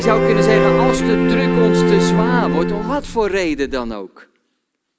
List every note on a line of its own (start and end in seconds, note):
0.00 0.97 E3
0.00 2.93 C4
0.00 0.98 G4
0.00 0.98 C5
0.98 2.91 F3
0.98 2.93 F4
0.98 2.93 A4